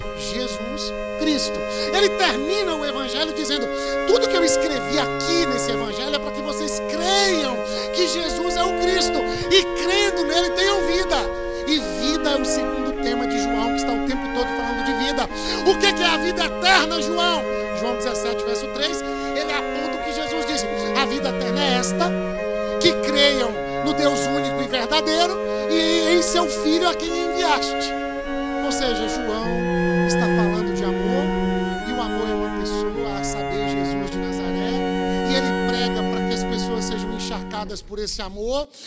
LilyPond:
<<
  \new Staff \with { instrumentName = "violin" } { \time 4/4 \tempo 4 = 51 dis''2. f''4~ | f''4 dis''2 f''4 | cis''2 dis''4 f''4 | g''4 gis''4 dis''2 |
f''2 dis''2 | f''4 dis''2 f''4 | fis''4 gis''4 fis''2 | f''4 fis''2. | }
  \new Staff \with { instrumentName = "violin" } { \time 4/4 c''2. cis''8 c''8 | cis''4 c''2. | ais'2 gis'2 | ais'4 c''2. |
cis''2. c''4 | cis''4 c''2 cis''4~ | cis''4 b'4 ais'4 gis'4~ | gis'4 ais'2. | }
  \new Staff \with { instrumentName = "viola" } { \time 4/4 gis'1~ | gis'2. f'4~ | f'2 dis'4 cis'4~ | cis'4 dis'4 gis'2~ |
gis'4 ais'2 gis'4~ | gis'1 | cis'8 dis'8 f'2 dis'4 | cis'1 | }
  \new Staff \with { instrumentName = "cello" } { \time 4/4 gis2. cis'4 | cis4 gis2 a4 | ais2 c'4 cis'4 | ais4 gis2. |
cis'8 c'8 ais8 gis8 fis4 gis4 | cis4 gis2 cis'4 | ais4 f4 fis4 gis4 | cis4 fis2. | }
>>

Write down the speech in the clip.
Jesus Cristo. Ele termina o evangelho dizendo: tudo que eu escrevi aqui nesse evangelho é para que vocês creiam que Jesus é o Cristo e crendo nele tenham vida. E vida é o segundo tema de João, que está o tempo todo falando de vida. O que é a vida eterna, João? João 17, verso 3, ele aponta o que Jesus disse: a vida eterna é esta, que creiam no Deus único e verdadeiro e em seu Filho a quem enviaste. Ou seja, João está falando de amor, e o amor é uma pessoa, a saber, Jesus de Nazaré, e ele prega para que as pessoas sejam encharcadas por esse amor,